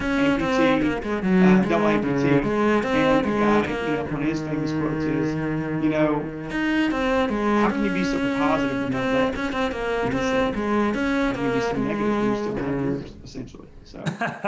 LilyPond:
\new Staff \with { instrumentName = "cello" } { \time 4/4 \tempo 4 = 148 cis'4 c'4 ais8 gis8 fis4 | gis4 cis4 gis4 c'4 | gis4 ais4 dis2~ | dis1 |
dis'4 c'4 gis4 cis'4~ | cis'2 c'4 cis'8 c'8 | ais4 c'4 gis4 cis'4 | ais4 gis2 cis4 | }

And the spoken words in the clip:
amputee, uh, double amputee. And a guy, you know, one of his famous quotes is, you know, how can you be so positive with no legs? And he said, how can you be so negative when you still have yours, essentially? So